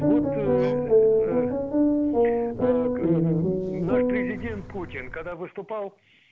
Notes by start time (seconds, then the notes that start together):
0.00 D4
0.23 C#4
0.45 B3
0.88 A3
1.31 B3
1.50 C#4
1.71 D4
2.13 A#3
2.60 B3
3.01 E3
3.42 F#3
3.89 B3